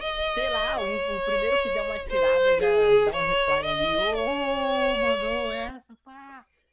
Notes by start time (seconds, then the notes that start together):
0.00 D#5
0.77 C#5
2.09 C5
2.60 G#4
3.12 C#5
3.62 D#5
4.14 C#5